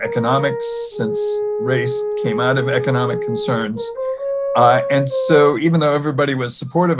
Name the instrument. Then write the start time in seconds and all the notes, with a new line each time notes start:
horn
0.00 A#4
0.91 G#4
3.75 A#4
3.95 C5
4.17 C#5
5.09 C5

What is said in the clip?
economics, since race came out of economic concerns. Uh, and so, even though everybody was supportive